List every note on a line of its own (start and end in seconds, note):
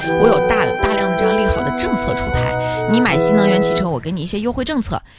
0.00 0.39 E3
0.00 0.78 B3
0.00 0.41 G4
0.00 1.53 G5
0.39 0.78 F#3
0.39 0.78 A4
0.78 1.16 G3
0.78 2.31 E4
0.78 2.70 B4
1.17 1.56 A3
1.53 2.33 B3
1.53 3.07 F#5
2.33 3.08 B2
2.33 3.08 D#4
2.73 3.09 A4
3.08 3.85 E3
3.08 3.85 B3
3.08 3.86 G#4
3.08 3.87 E5